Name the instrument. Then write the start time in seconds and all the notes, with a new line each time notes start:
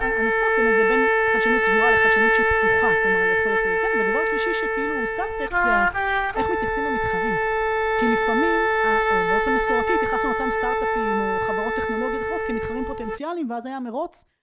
oboe
0.00 A4
5.50 F4
5.93 G4
6.34 A4